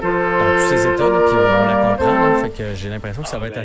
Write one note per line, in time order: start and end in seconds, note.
0.00 0.99 F3
0.00 1.49 F4
0.00 0.98 A4
0.00 0.98 C5
0.98 1.48 A#3
0.98 1.97 A#4
0.98 1.96 D5
1.48 1.97 G3
1.48 1.98 A#3
1.97 2.48 A3
1.97 2.47 C4
1.97 2.48 A4
1.97 2.46 C5